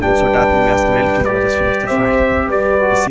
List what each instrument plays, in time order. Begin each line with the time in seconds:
0.00 tuba G3, trombone D4, horn B4, trumpet G5
1.24 trombone G4, trumpet D5
1.86 tuba C4, horn C5, trumpet E5
2.47 tuba G3, horn B4, trumpet D5
2.80 trombone F#4